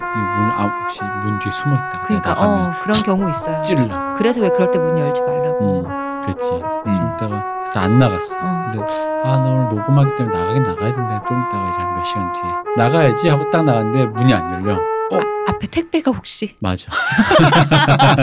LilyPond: \new Staff \with { instrumentName = "trombone" } { \time 4/4 \tempo 4 = 123 f'2 fis'2~ | fis'2~ fis'8 e'8 dis'4 | cis'4 b2. | cis'4 b8 dis'8 e'4 fis'4 |
gis'4 fis'4 dis'2 | e'8 gis'8 a'4 gis'8 fis'8 f'4~ | f'2 gis'2~ | gis'4 fis'4 gis'16 a'8. gis'4 | }